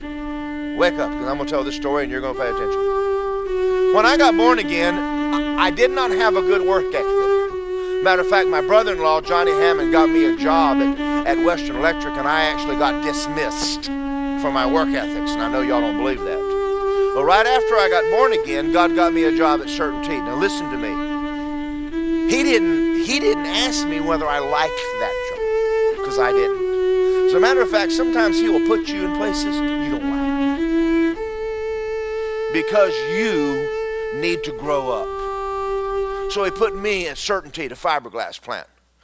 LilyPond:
\new Staff \with { instrumentName = "viola" } { \time 4/4 \tempo 4 = 52 d'2 g'4 fis'8 e'8 | d'4 fis'4 g'8 fis'4. | g'8 e'8 cis'8 d'16 e'16 d'2 | cis'4 d'4 g'4 a'4 |
e'4 d'2 e'4 | d'4 b'4 a'8 g'8 fis'4 | e'4 d'4 cis'8 e'8 a'4~ | a'2 g'2 | }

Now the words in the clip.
Wake up, because I'm going to tell this story and you're going to pay attention. When I got born again, I did not have a good work ethic. Matter of fact, my brother in law, Johnny Hammond, got me a job at, at Western Electric, and I actually got dismissed for my work ethics, and I know y'all don't believe that. Well, right after I got born again, God got me a job at CertainTeed. Now, listen to me. He didn't, he didn't ask me whether I liked that job, because I didn't. As a matter of fact, sometimes He will put you in places you don't like because you need to grow up. So he put me at CertainTeed, the fiberglass plant.